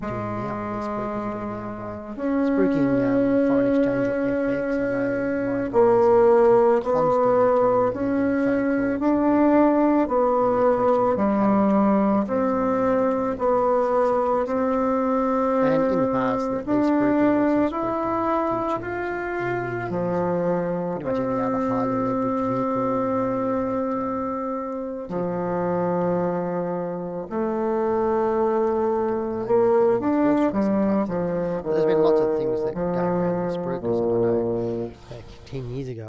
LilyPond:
\new Staff \with { instrumentName = "bassoon" } { \time 4/4 \tempo 4 = 55 gis2 cis'2~ | cis'4~ cis'16 ais4 b4 cis'8.~ | cis'16 d'4 b4 g4 c'8.~ | c'16 b4 c'2 d'8.~ |
d'16 e'4 f'4 f4 c'8.~ | c'2. f4~ | f4 a2 ais8 d'8 | g8 f8 dis4 f4 ais,4 | }